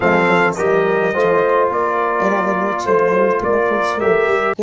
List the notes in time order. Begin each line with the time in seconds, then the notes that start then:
0.00 F3 C4 A4 F5
0.55 G3 G4 A#4 D#5
1.13 A3 F4 C5
1.70 A#3 A#4 D5
2.85 A3 C5
3.42 A#3 A#4 D5
4.00 A3 G4 E5
4.27 G3